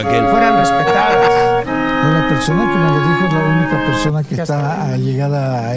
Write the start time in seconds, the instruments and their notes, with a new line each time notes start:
0.00 bassoon C#4, clarinet G#4, oboe C#5, flute F5
0.80 bassoon A#3, clarinet A#4, flute F#5
1.64 bassoon C4, clarinet D#4, oboe D#5, flute G#5
2.46 bassoon C#4, clarinet F4, oboe C#5
3.28 bassoon F#3, clarinet D#4
3.68 bassoon G#3, oboe C5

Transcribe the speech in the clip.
aquel. fueran respetadas. No, la persona que me lo dijo es la única persona que está, llegada a